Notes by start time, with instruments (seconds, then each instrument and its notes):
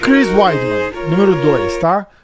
0.00 cello D#4, viola D#4, violin F#4 A#4
0.45 violin G#4 C5
0.92 cello A#3, viola F4, violin A#4 C#5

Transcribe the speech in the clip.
Chris Weidman, número 2, tá?